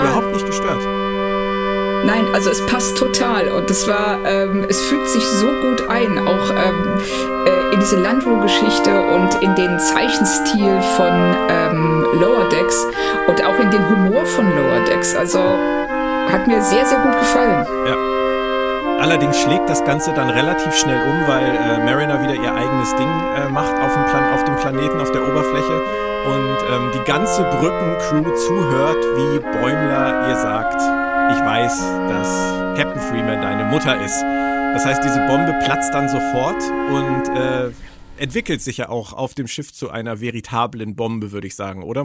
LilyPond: <<
  \new Staff \with { instrumentName = "flute" } { \time 4/4 \tempo 4 = 51 d''1 | dis''4 d''4 dis''4 f''4 | g''4 f''8 dis''8 d''4 ais'4 | c''4 gis''4 g''8 f''8 dis''4 |
f''4 g''2 gis''4 | g''4 dis''2 f''8 dis''8 | cis''4 dis''4 f''4 dis''4~ | dis''4 f''2 gis''4 | }
  \new Staff \with { instrumentName = "oboe" } { \time 4/4 b'1 | c''4 b'4 c''4 ais'4~ | ais'4 c''4 ais'4 g'4 | a'4 b'8 c''8 d''4 c''4~ |
c''8 ais'2~ ais'8 c''4 | d''4 c''2. | ais'4 gis'8 fis'8 f'4 ais'4 | gis'1 | }
  \new Staff \with { instrumentName = "clarinet" } { \time 4/4 g'1~ | g'2. f'4 | dis'8 d'8 c'4 f'4 g'4 | f'4. dis'8 d'4 g'4 |
f'4 dis'2. | d'4 g'4 gis'4 a'4 | f'4 dis'4 cis'2 | c'4 cis'2 f'4 | }
  \new Staff \with { instrumentName = "bassoon" } { \time 4/4 g1 | c'4 g4 c'4 d'4 | dis'4 a4 ais4 dis'4 | f4 d'8 c'8 b4 c'4 |
d'4 dis'4 d'4 c'4 | b4 c'4 gis4 f4 | ais4 c'4 cis'4 fis4 | gis4 cis2 cis'4 | }
>>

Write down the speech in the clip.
hat überhaupt nicht gestört. Nein, also es passt total und es war, ähm, es fügt sich so gut ein, auch ähm, äh, in diese Landru-Geschichte und in den Zeichenstil von ähm, Lower Decks und auch in den Humor von Lower Decks. Also hat mir sehr, sehr gut gefallen. Ja. Allerdings schlägt das Ganze dann relativ schnell um, weil äh, Mariner wieder ihr eigenes Ding äh, macht auf dem, Plan auf dem Planeten, auf der Oberfläche und ähm, die ganze Brückencrew zuhört, wie Bäumler ihr sagt, ich weiß, dass Captain Freeman deine Mutter ist. Das heißt, diese Bombe platzt dann sofort und äh, entwickelt sich ja auch auf dem Schiff zu einer veritablen Bombe, würde ich sagen, oder